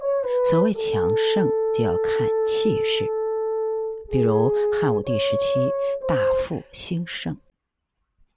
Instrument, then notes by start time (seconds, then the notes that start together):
horn
0.00 C#5
0.23 B4
0.74 A4
4.08 G#4
5.04 C#5
6.01 C5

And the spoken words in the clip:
所谓强盛，就要看气势。比如汉武帝时期，大富兴盛。